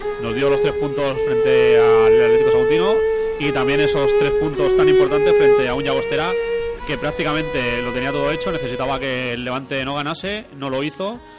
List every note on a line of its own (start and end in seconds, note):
0.00 1.13 G#4
1.13 3.40 A4
3.40 4.53 G#4
4.54 5.07 F#4
5.07 5.63 G#4
5.63 6.77 A#4
6.78 9.04 B4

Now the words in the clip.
Nos dio los tres puntos frente al Atlético Saguntino y también esos tres puntos tan importantes frente a un Llagostera que prácticamente lo tenía todo hecho, necesitaba que el Levante no ganase, no lo hizo,